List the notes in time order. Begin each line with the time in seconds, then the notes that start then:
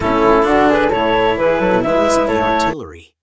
0.00 A3 C#4 E4 A4
0.43 D3 D4 F#4
0.68 G#4 B4
0.89 A2 E4 A4 C#5
1.37 E3 G#4 B4
1.59 F#3 A4
1.82 G#3 B4 E5
2.27 A3 A4 C#5